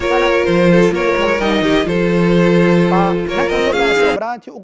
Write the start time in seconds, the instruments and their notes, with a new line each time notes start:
0.00 cello A#3, viola F4, violin A#4 C#5
0.44 cello F3, violin C5
0.70 violin A4
0.91 cello A#3, violin A#4 C#5
1.16 cello G#3
1.39 cello G3, viola D#4, violin D#5
1.61 cello D#3, violin G4
1.84 cello F3, viola F4, violin A4 C5
3.27 cello A#3, violin A#4 C#5
3.49 cello C4, violin D#5
3.72 cello C#4, violin G#4 F5
3.96 cello C4, viola D#4